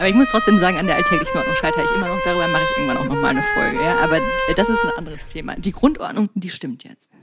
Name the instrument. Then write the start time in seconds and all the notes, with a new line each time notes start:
oboe
0.00 D#5
0.83 D5
1.25 C5
1.62 A#4
2.05 C5
3.12 A#4
3.33 G#4
3.74 A#4
4.15 C5
4.57 A#4